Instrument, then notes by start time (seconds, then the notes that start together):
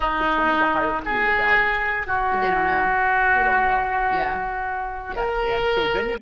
oboe
0.00 D#4
1.05 G#4
2.06 F#4
5.15 A#4